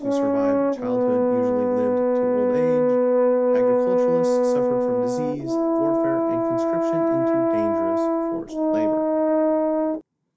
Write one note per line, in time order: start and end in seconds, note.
0.00 0.76 C#4
0.76 5.37 B3
5.39 8.47 E4
8.47 10.01 D#4